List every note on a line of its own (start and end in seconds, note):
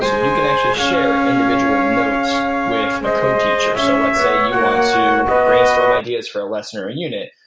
0.00 0.76 G#3
0.00 4.51 G#4
0.00 0.75 C5
0.00 0.76 G#5
0.77 3.01 C#4
0.77 3.03 C#5
0.77 3.02 F5
3.01 3.76 G#3
3.01 3.75 C5
3.01 3.74 D#5
3.74 4.14 C#4
3.74 5.25 C#5
3.74 4.49 E5
4.15 4.52 B3
4.50 5.27 A#3
4.50 6.01 F#4
4.50 5.25 F#5
5.28 6.01 B3
5.28 6.01 B4
5.28 6.01 D#5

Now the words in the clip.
So you can actually share individual notes with a co-teacher. So let's say you want to brainstorm ideas for a lesson or a unit.